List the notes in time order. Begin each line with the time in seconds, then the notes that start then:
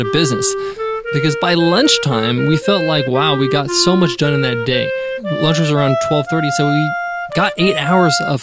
0.01 G4
0.76 A4
1.03 A#4
1.57 C5
1.80 A#4
2.08 A4
2.35 A#4
2.61 C5
3.12 G4
3.64 F4
4.20 A#4
4.69 C5
5.23 D5
5.74 E5
6.25 F5
7.30 D5
7.57 D#5
7.82 F5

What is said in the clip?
a business. Because by lunchtime, we felt like, wow, we got so much done in that day. Lunch was around 1230, so we got eight hours of